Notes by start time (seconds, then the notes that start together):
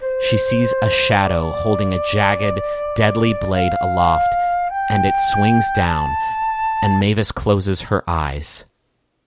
0.00 C5
1.20 D5
3.52 F5
4.70 G5
5.86 A5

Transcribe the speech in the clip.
she sees a shadow holding a jagged, deadly blade aloft and it swings down, and Mavis closes her eyes,